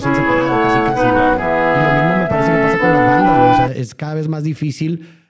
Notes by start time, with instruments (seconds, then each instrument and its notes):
0.00 bassoon C#4, clarinet E4, oboe G#4, flute C#5
0.25 bassoon B3
0.44 bassoon A3, oboe C#5, flute F#5
0.93 bassoon B3, clarinet D#4, oboe B4
1.13 oboe F#4
1.36 bassoon E3, clarinet B3, oboe G#4, flute E5
2.28 bassoon A3, clarinet C#4, oboe A4
2.78 bassoon B3, clarinet D4, flute F#5
3.20 bassoon E3, oboe B4, flute G5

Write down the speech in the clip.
se han separado, casi, casi, güey. Claro. Y lo mismo me parece que pasa con las bandas, güey. O sea, es cada vez más difícil